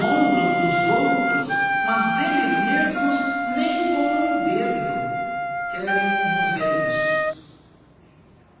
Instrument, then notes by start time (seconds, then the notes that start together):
trumpet
0.00 F5
1.48 G5
2.94 F5
5.86 G5
6.60 D#5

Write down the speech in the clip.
ombros dos outros, mas eles mesmos nem com um dedo querem movê-los.